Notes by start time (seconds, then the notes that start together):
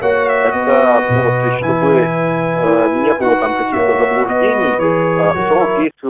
0.00 A#3 F#4 C#5 F#5
0.28 E5
0.51 B3 B4 D#5
1.09 B2
1.61 E3 E4 G#5
2.64 E4
3.21 D#4 F#4 F#5
3.72 A#3 C#5 E5
4.25 B3 B4 D#5
4.78 E3 G#4 C#5
5.34 F#3 F#4 A#4
5.59 E4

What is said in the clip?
Это, ну вот, то есть, чтобы э, не было там каких-то заблуждений, э, срок действия